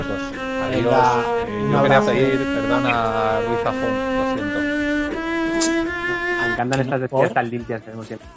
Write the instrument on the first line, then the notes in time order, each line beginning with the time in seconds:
cello
0.00 C#4
0.36 C4
0.74 A#3
1.46 G#3
2.20 C#4
2.95 A#3
3.66 C4
4.38 D4
5.14 E4
5.86 F4